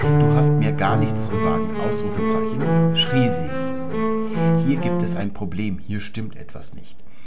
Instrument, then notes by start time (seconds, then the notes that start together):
double bass
0.02 D3
0.87 A2
1.31 A3
1.73 G#3
2.18 A3
2.64 E3
3.04 B3
3.47 C4
3.92 A3
4.34 E3
4.77 F3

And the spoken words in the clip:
Du hast mir gar nichts zu sagen, Ausrufezeichen, schrie sie. Hier gibt es ein Problem, hier stimmt etwas nicht.